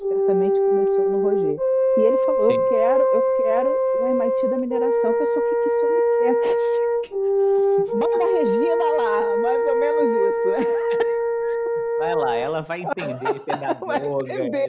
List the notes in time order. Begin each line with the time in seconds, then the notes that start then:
0.00 G4
1.57 C5
4.69 A#4
7.11 G4
7.88 A#4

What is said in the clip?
Certamente começou no Roger. E ele falou: Sim. Eu quero, eu quero o MIT da mineração. Pessoal, o que, que esse homem quer? Manda a Regina lá, mais ou menos isso, né? Vai lá, ela vai entender pedagoga, entender.